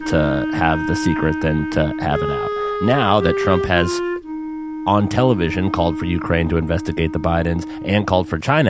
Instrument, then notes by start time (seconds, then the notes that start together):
clarinet
0.00 D#4
2.10 G#4
3.17 G4
3.69 F4
4.20 D#4